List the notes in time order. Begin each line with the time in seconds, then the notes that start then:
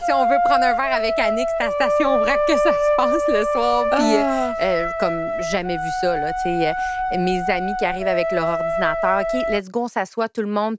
0.00 F5
0.81 E5
1.60 D5
3.99 E5
5.62 F#5
7.99 E5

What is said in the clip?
Si on veut prendre un verre avec Annick, c'est à Station Vrac que ça se passe le soir. Puis euh, Ah! euh, comme jamais vu ça, là, mes amis qui arrivent avec leur ordinateur, OK, let's go, on s'assoit tout le monde,